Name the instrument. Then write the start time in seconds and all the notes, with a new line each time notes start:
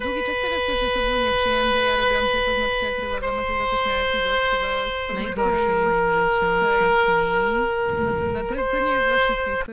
oboe
0.00 B4
3.21 C5
5.36 A#4
8.56 C5